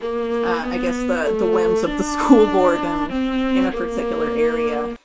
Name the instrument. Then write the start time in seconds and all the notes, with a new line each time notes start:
viola
0.02 A#3
0.63 B3
1.24 A3
1.86 D4
3.09 C4
3.72 A#3